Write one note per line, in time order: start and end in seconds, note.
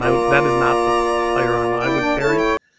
0.00 2.20 A#3
0.00 1.80 F4
0.00 2.21 D5
0.00 1.80 A#5
1.80 1.99 E4
1.80 2.20 G5
1.99 2.19 D4
2.20 2.57 A3
2.20 2.57 E4
2.20 2.57 C#5
2.20 2.38 A5
2.38 2.57 G5